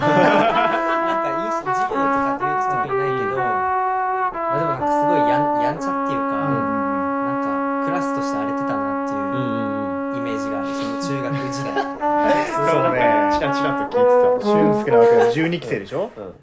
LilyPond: \new Staff \with { instrumentName = "trombone" } { \time 4/4 \tempo 4 = 125 d'4 e'2~ e'8 fis'8 | cis'4 fis'4 g'4 fis'4~ | fis'4 e'4 d'2 | cis'1~ |
cis'1~ | cis'1~ | cis'4 d'4 e'4 d'4 | cis'4 b4 gis4 ais4 | }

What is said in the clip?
なんか印授業とかで言うと特にないけど、うんうんまあでもなんかすごいやんやんちゃっていうか、う、うんうん。なんかクラスとして荒れてたなっていうイメージがあるその中学時代。そうね。チラチラと聞いてたわ。俊介の学園12期生でしょ、 うん。